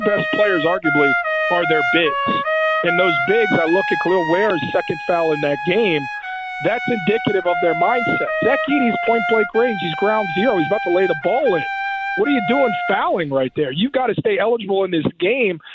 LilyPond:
\new Staff \with { instrumentName = "trumpet" } { \time 4/4 \tempo 4 = 147 dis''2 f''4 dis''4 | f''4 cis''4 dis''4 f''4 | fis''4 gis''4 ais''4 gis''4~ | gis''2.~ gis''16 fis''8.~ |
fis''2~ fis''16 f''4.~ f''16~ | f''16 dis''4 f''2 g''8.~ | g''2.~ g''8 f''8 | g''2 f''2 | }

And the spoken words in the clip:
best players, arguably, are their bigs. And those bigs, I look at Kel'el Ware's second foul in that game. That's indicative of their mindset. Zach Edey's point blank range. He's ground zero. He's about to lay the ball in. What are you doing fouling right there? You've got to stay eligible in this game.